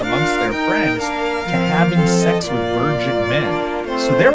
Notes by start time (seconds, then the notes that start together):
0.00 D4 F4 A#4 F5
0.51 D#4 G5
0.97 A#3 D4 F5
1.46 F3 C4
1.72 A#3
1.93 C4 A4
2.19 D#5
2.41 A#2 A#3 F4 D5
3.36 A#3 D4
3.84 A3 C4 C5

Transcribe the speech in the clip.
amongst their friends to having sex with virgin men. So there